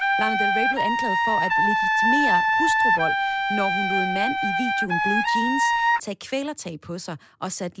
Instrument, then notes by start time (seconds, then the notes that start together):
trumpet
0.00 G5
0.76 A#5
1.49 A5
2.99 G5
4.89 G#5
5.24 A#5